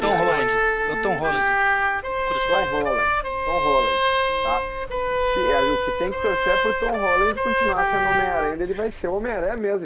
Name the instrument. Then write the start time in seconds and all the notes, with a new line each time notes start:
oboe
0.00 A4
1.22 G4
2.02 C5
2.84 D5
3.23 C5
4.89 B4
6.10 C5
6.93 D5
7.35 C5
7.75 G4